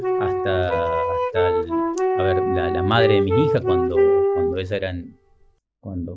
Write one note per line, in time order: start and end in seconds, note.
0.00 0.65 F#4
0.68 1.32 B4
1.32 1.64 A4
1.65 1.95 E4
1.95 2.93 F#4
2.95 3.26 G4
3.26 3.59 A4
3.60 3.92 F#4
3.92 4.57 G4